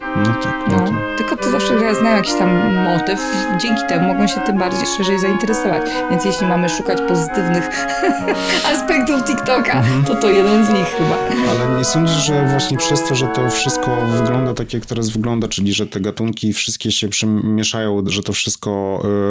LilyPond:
<<
  \new Staff \with { instrumentName = "flute" } { \time 4/4 \tempo 4 = 132 c''2. d''4 | dis''4 f''4 fis''4 gis''4 | f''4. fis''8 gis''4 ais''8 gis''8 | fis''2 gis''4 fis''4~ |
fis''4 f''4 dis''2 | cis''2 f''2 | fis''4 dis''4 e''4 fis''4 | gis''4 fis''2 e''4 | }
  \new Staff \with { instrumentName = "oboe" } { \time 4/4 g'2 c''4 b'4 | c''4 ais'2 gis'4~ | gis'4 cis''8 c''8 cis''2~ | cis''4 b'2 ais'4 |
gis'2 ais'4 gis'8 fis'8 | f'2 cis''2~ | cis''4 b'2 a'4 | gis'4 cis''4 b'2 | }
  \new Staff \with { instrumentName = "clarinet" } { \time 4/4 dis'2. g'4~ | g'4 f'4 dis'2 | cis'8 c'8 cis'8 dis'8 f'4 fis'8 f'8 | dis'2 e'8 dis'8 cis'4 |
dis'4 cis'2 c'4 | gis2 gis'2 | fis'2 b8 cis'8 dis'4 | e'2 dis'4 gis'4 | }
  \new Staff \with { instrumentName = "bassoon" } { \time 4/4 c'4. ais8 gis4 g4 | c'4 d'4 dis'4 c'4 | cis'2 cis4 fis4 | b8 ais8 b4 e4 ais4 |
c'4 cis'4 fis4 gis4 | cis2 cis'4. b8 | ais4 b8 a8 gis4 fis4 | e4 a4 b4 e4 | }
>>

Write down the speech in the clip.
No tak. No, no to... Tylko to zawsze ja znają jakiś tam motyw, dzięki temu mogą się tym bardziej szerzej zainteresować. Więc jeśli mamy szukać pozytywnych aspektów TikToka, mhm. to to jeden z nich chyba. Ale nie sądzisz, że właśnie przez to, że to wszystko wygląda tak, jak teraz wygląda, czyli że te gatunki wszystkie się przemieszają, że to wszystko